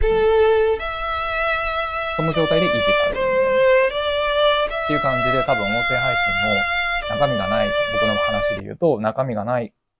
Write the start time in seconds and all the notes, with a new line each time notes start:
0.01 A4
0.79 E5
2.33 D5
3.14 C5
3.90 D5
4.70 E5
5.47 F5
7.02 D5